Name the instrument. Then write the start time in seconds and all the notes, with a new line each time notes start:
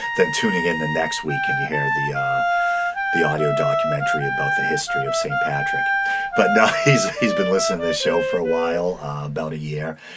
clarinet
0.00 A#5
1.27 G5
1.70 A5
2.13 F5
2.94 G5
3.37 E5
3.99 F5
4.19 G5
4.87 F5
5.04 E5
5.28 F5
5.50 G5
6.31 F5
6.69 E5
7.15 D5
7.54 E5
7.78 D5
8.00 C5
8.42 B4